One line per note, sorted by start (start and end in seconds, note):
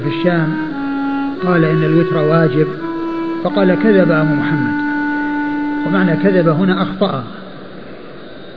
0.00 0.34 E4
0.34 0.69 D#4
0.69 1.36 C#4
1.36 2.75 F#4
2.77 3.45 E4
3.45 6.94 D4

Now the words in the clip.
في الشام قال إن الوتر واجب فقال كذب أبو محمد. ومعنى كذب هنا أخطأ